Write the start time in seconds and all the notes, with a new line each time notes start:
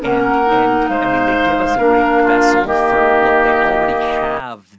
0.00 A#3 C#4 A#4 F#5
0.45 D#4
0.88 G#3 C5 F5
1.77 A#3 D4 A#4
2.23 F4
2.64 D#3 A#3 G4 D#5